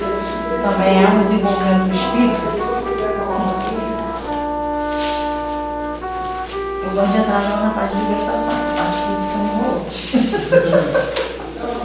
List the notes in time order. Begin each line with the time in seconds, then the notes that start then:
0.00 E4
1.41 F#4
1.89 E4
2.59 F#4
2.84 G4
3.29 F#4
3.75 E4
4.25 D4
6.01 F#4
6.51 G4
6.97 F#4
7.42 E4
7.92 D4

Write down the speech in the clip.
também é um desenvolvimento do Espírito. Eu gosto de entrar já na parte de libertação, a parte que fica me enrolando.